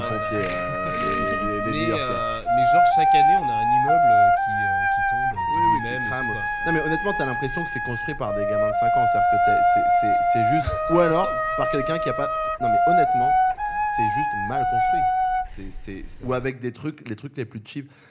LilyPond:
\new Staff \with { instrumentName = "flute" } { \time 4/4 \tempo 4 = 124 dis''1~ | dis''4 f''4 g''4 gis''4 | f''4 g''2 ais''4 | gis''1~ |
gis''4 dis''4 f''2~ | f''2 dis''2~ | dis''2 f''4 fis''4 | gis''2 fis''2 | }